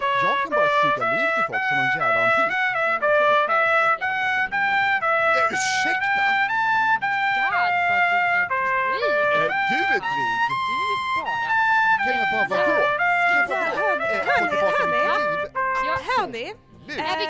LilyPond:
\new Staff \with { instrumentName = "trumpet" } { \time 4/4 \tempo 4 = 120 cis''4 d''4 e''4 fis''4 | e''4 fis''8 e''8 d''4 e''4 | fis''4 g''4 e''4 fis''4 | g''4 a''4 g''4 f''4~ |
f''4 c''4 d''4 g''4 | ais''4 c'''4. ais''8 a''4 | g''4 d''4 f''4 e''8 d''8 | e''8 f''8 d''2 c''4 | }